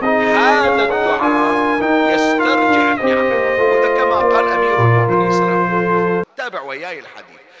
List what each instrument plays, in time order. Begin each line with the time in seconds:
0.00 tuba C4, trombone D#4, horn G#4, trumpet D#5
0.58 trombone C#4, trumpet F5
0.64 tuba C#4
0.90 trombone D#4, trumpet F#5
1.19 tuba D4, trombone F4, horn A#4, trumpet G#5
1.80 tuba D#4, trombone D#4, trumpet G5
2.37 trombone F4, trumpet F5
2.68 tuba D4
2.97 tuba C4, trombone G4, horn C5, trumpet D#5
3.30 tuba A#3
3.56 tuba A3, trombone F4
4.19 tuba A#3, trumpet D5
4.47 horn A#4
4.77 tuba A#2
5.07 tuba F3, trumpet C5
5.68 horn A4